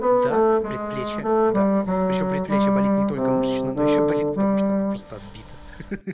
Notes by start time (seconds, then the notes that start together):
0.00 B3
0.29 A3
0.62 G#3
1.22 A3
1.53 G3
1.86 F#3
2.48 G3
3.14 C3
3.74 D3
4.35 G3